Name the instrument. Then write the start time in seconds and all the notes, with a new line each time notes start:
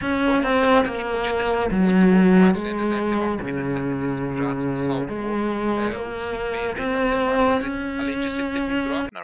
cello
0.01 C#4
0.43 C4
0.85 A#3
1.71 F#3
2.54 G#3
3.41 C#3
5.08 G#3
5.92 A#3
6.77 C4
7.61 C#4